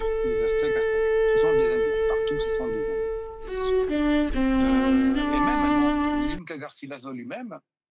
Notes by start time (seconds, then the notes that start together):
0.00 A4
3.47 F#4
3.89 D4
4.34 C4
5.15 D4